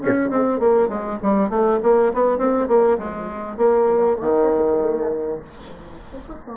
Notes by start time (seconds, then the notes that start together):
0.00 C#4
0.29 C4
0.59 A#3
0.88 G#3
1.22 G3
1.49 A3
1.82 A#3
2.13 B3
2.37 C4
2.68 A#3
2.98 G#3
3.56 A#3
4.21 D#3